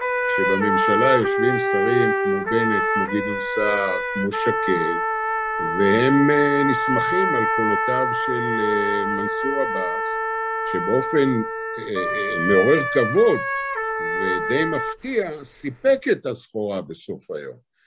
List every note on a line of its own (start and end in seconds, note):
0.00 0.60 B4
0.60 1.21 A4
1.23 2.45 G4
2.45 3.07 A4
3.07 4.29 B4
4.32 11.94 A4
11.94 13.15 D5
13.15 13.75 C#5
13.75 14.97 A4